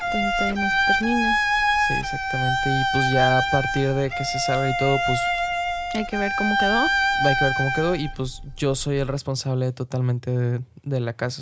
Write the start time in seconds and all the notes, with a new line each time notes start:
0.00 F5
0.55 G5
1.02 G#5
2.02 G5
4.10 F5
6.10 G5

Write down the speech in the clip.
Entonces todavía no se termina. Sí, exactamente. Y pues ya a partir de que se salga y todo, pues. Hay que ver cómo quedó hay que ver cómo quedó y pues yo soy el responsable totalmente de, la casa,